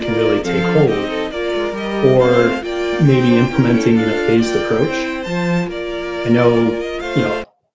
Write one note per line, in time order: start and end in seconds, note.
0.00 0.44 A#3
0.00 0.42 F4
0.00 0.43 A#4
0.00 0.43 D5
0.42 0.88 F3
0.42 0.64 C4
0.42 0.86 A4
0.42 0.87 F5
0.66 0.88 D4
0.86 1.31 C4
0.86 1.32 D#4
0.86 1.08 G4
0.86 1.30 D#5
1.09 1.31 A4
1.30 1.53 A#3
1.30 1.73 F4
1.30 2.18 A#4
1.30 1.74 D5
1.54 1.72 G#3
1.72 2.16 G3
1.72 2.16 G4
1.72 2.20 D#5
2.18 2.62 A3
2.18 2.61 C4
2.18 2.61 C5
2.18 2.63 F5
2.61 3.06 A#3
2.61 3.04 F4
2.61 3.06 D5
2.61 3.95 G5
3.06 3.50 C4
3.06 3.28 D#4
3.06 3.50 C5
3.28 3.50 D4
3.50 3.94 C#4
3.50 3.92 E4
3.50 3.73 A#4
3.73 4.37 A4
3.92 4.38 D4
3.92 4.80 F4
3.92 4.39 F5
4.37 4.83 A#3
4.37 4.80 D5
4.37 5.23 G5
4.80 5.26 C4
4.80 5.24 E4
4.80 5.68 C5
5.23 5.67 F3
5.23 7.44 F4
5.23 5.67 A5
5.67 6.98 A#3
5.67 7.00 A#4
5.67 6.79 D5
6.79 6.99 D#5
6.99 7.44 A3
6.99 7.44 C5
6.99 7.43 F5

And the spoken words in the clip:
can really take hold, or maybe implementing in a phased approach. I know, you know,